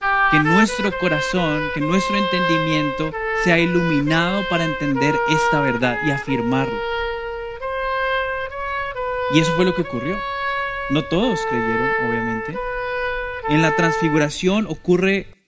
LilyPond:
\new Staff \with { instrumentName = "oboe" } { \time 4/4 \tempo 4 = 134 g'4 a'8 b'8 c''4 b'4 | c''2. a'4 | b'4 c''2 ais'4~ | ais'4 gis'4 ais'2~ |
ais'4 c''2 cis''4 | b'2 cis''2~ | cis''4 a'2. | b'2 a'2 | }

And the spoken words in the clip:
que nuestro corazón, que nuestro entendimiento sea iluminado para entender esta verdad y afirmarla. Y eso fue lo que ocurrió. No todos creyeron, obviamente. En la transfiguración ocurre